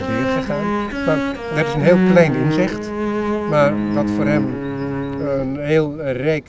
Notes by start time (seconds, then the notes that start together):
0.00 C4
0.45 G#3
0.91 C#4
1.35 A#3
1.80 F#3
2.21 D#3
2.70 G#3
3.58 G#2
4.49 C#3